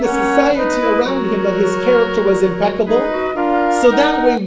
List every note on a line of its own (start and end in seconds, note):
0.00 0.51 A#3
0.00 0.54 C#4
0.00 0.54 C#5
0.00 0.54 F#5
0.54 1.05 B3
0.54 0.79 D#4
0.54 1.05 B4
0.54 1.05 D#5
0.79 1.04 E4
1.04 2.85 F#3
1.04 2.83 F#4
1.04 2.85 A#4
1.04 2.84 C#5
2.84 3.34 D#4
2.84 3.10 G#4
2.84 3.35 B4
2.84 3.35 D#5
3.10 3.33 F#4
3.33 3.85 D4
3.33 3.85 F4
3.33 4.37 A#4
3.33 3.87 F5
3.88 4.37 D#4
3.88 4.37 F#5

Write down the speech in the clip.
the society around him that his character was impeccable. So that way,